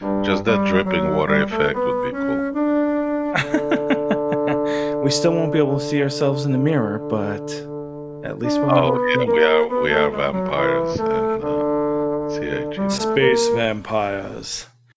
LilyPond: \new Staff \with { instrumentName = "bassoon" } { \time 4/4 \tempo 4 = 141 g,4 g4 fis4 g8 a8 | b4 cis'4 d'2 | d1~ | d1~ |
d2.~ d8. d'16~ | d'8. b4 ais4 b8 a8 gis16~ | gis16 fis8 e4 a4 d4~ d16~ | d2 g8 a8 ais4 | }